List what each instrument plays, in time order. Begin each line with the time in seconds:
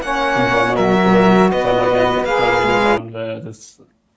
0.00 cello A#3, saxophone C#4, flute C#5, violin F#5
0.75 cello F#3, saxophone F#4, flute A#4, violin E5
1.51 cello B3, flute B4, violin D#5
2.24 cello A#3, saxophone G#4, violin F5
2.62 cello G#3